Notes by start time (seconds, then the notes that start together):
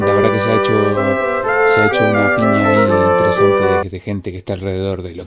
0.00 G3 G4 B4 D5
0.92 C4 C5 E5
1.19 B3
1.43 A3 A4 F5
1.89 B3 G4 D5 G5
2.13 F5
2.39 C4 E5
2.63 A4 C5
2.75 A#4
2.86 F3 A4 D5
3.36 G3 G4 B4
3.61 F#4